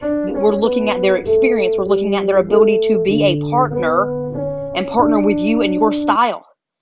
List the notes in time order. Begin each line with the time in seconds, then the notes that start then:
0.01 D4
0.33 C#4
0.62 B3
1.25 A3
1.84 G3
2.49 A3
3.08 D3
3.70 B3
4.34 C#4
4.98 D4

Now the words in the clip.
We're looking at their experience. We're looking at their ability to be a partner and partner with you and your style